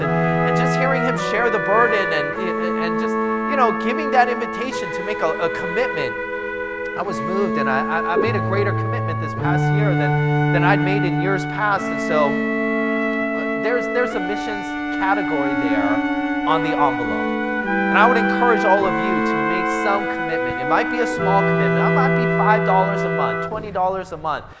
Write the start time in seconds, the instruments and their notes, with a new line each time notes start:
0.00 double bass E3, clarinet B3, trumpet G#4 E5
0.89 trumpet A#4
1.16 double bass F#3, clarinet E4, trumpet B4 D5
1.77 double bass G#3
2.34 double bass A3, trumpet A4 C#5
4.70 double bass G#3, trumpet B4
7.04 double bass A3, trumpet A4 C#5
8.24 double bass A2
9.39 double bass D3, clarinet D4, trumpet F#5
11.76 double bass A3, clarinet C#4, trumpet E5
14.11 clarinet D4, double bass D4, trumpet F#5
15.29 double bass C#4
16.44 double bass B3, trumpet B4
17.04 double bass A3
17.62 double bass G3, clarinet E4, trumpet G5
18.81 double bass A3, trumpet C5 F#5
19.99 double bass B3, trumpet B4
20.60 clarinet D#4
21.17 double bass E3, clarinet G4, trumpet E5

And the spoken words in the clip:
And, and just hearing him share the burden and, and just, you know, giving that invitation to make a, a commitment, I was moved. And I, I made a greater commitment this past year than, than I'd made in years past. And so uh, there's, there's a missions category there on the envelope. And I would encourage all of you to make some commitment. It might be a small commitment. It might be $5 a month, $20 a month,